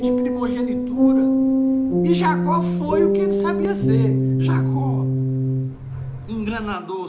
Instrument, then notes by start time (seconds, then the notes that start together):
tuba
0.00 B3
0.96 C4
1.90 F3
2.89 G3
3.81 C3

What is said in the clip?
de primogenitura. E Jacó foi o que ele sabia ser. Jacó, enganador,